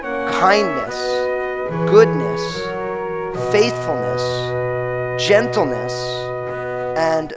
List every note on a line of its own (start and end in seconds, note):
0.00 0.84 A#3
0.00 0.83 C#4
0.00 0.85 C#5
0.00 0.45 F#5
0.45 0.86 E5
0.84 1.67 B3
0.84 1.68 F#4
0.84 2.52 B4
0.84 1.71 D#5
1.68 2.52 E3
1.68 2.51 G#4
1.68 3.33 C#5
2.52 3.35 F#3
2.52 7.30 F#4
2.52 3.36 A#4
3.33 6.48 B2
3.33 7.30 B4
3.33 7.29 D#5
6.49 7.30 B3